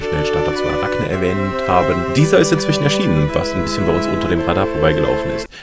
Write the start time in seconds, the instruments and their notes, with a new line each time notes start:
0.00 cello D4, viola F#4, violin A4 D5
0.54 violin B4
1.10 cello C4, viola G4, violin C5 E5
2.18 cello G3, violin B4 D5
3.27 cello G#3, viola E4, violin E5
4.36 cello A3, violin A4 C5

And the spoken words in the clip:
Schnellstarter zu Arachne erwähnt haben. Dieser ist inzwischen erschienen, was ein bisschen bei uns unter dem Radar vorbeigelaufen ist.